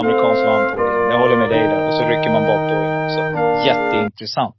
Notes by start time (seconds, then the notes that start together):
0.00 A3 C4 C5 F5
0.76 A#3 F4 A#4 D5
1.49 D#3 D#4 G5
3.32 A#3 D4 F5
3.75 G#4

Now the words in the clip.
Amerikansk vann på igen. Jag håller med dig där. Och så rycker man bakdågen också. Jätteintressant.